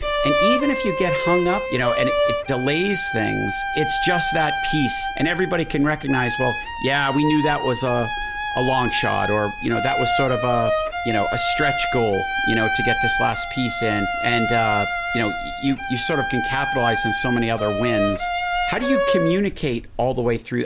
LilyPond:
\new Staff \with { instrumentName = "violin" } { \time 4/4 \tempo 4 = 99 d''4 c''2 d''4 | g''1~ | g''2 gis''4 ais''4~ | ais''4 gis''2. |
f''4 dis''4 f''2 | g''2 f''2~ | f''2 g''2~ | g''4 dis''4 f''4 cis''4 | }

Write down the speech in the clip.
And even if you get hung up, you know, and it, it delays things, it's just that piece. And everybody can recognize, well, yeah, we knew that was a, a long shot or, you know, that was sort of a, you know, a stretch goal, you know, to get this last piece in. And, uh, you know, you, you sort of can capitalize on so many other wins how do you communicate all the way through?